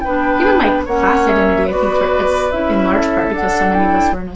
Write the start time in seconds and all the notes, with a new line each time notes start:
0.00 B3 D4 B4 G5
0.85 A#3 C#4 C#5 F#5
1.27 E5
1.67 B3 F#4 B4 D5
2.51 C#4 E4 E5
2.94 A4
3.31 D4 F#5
3.73 E4 G5